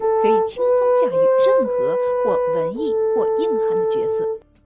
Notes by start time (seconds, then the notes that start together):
0.00 A4
0.56 B4
1.10 C5
1.64 B4
2.75 A4